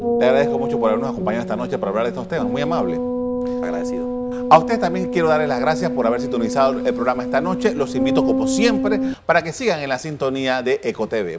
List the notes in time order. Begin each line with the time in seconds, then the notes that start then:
0.00 A#3
1.17 F#3
2.37 B3
7.94 C4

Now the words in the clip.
Le agradezco mucho por habernos acompañado esta noche para hablar de estos temas. Muy amable. Agradecido. A ustedes también quiero darles las gracias por haber sintonizado el programa esta noche. Los invito, como siempre, para que sigan en la sintonía de EcoTV.